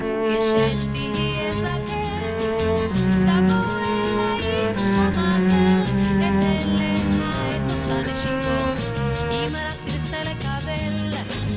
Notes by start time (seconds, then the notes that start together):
0.00 A3
0.71 G#3
2.19 A3
2.89 F#3
3.65 G#3
4.40 A3
4.74 G3
5.14 F#3
5.85 G3
6.58 G2
7.31 C3
8.05 C4
8.76 A#3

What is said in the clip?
כשתהיה זקן, תבוא אליי עם המקל, אתן לך את אותן נשיקות, אם רק תרצה לקבל.